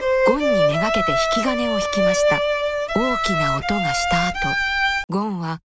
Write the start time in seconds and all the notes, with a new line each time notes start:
0.00 C5
0.39 D5
0.73 E5
1.45 D5
2.88 E5
3.61 F5
4.34 G5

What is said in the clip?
ゴンにめがけて引き金を引きました。大きな音がした後ゴンは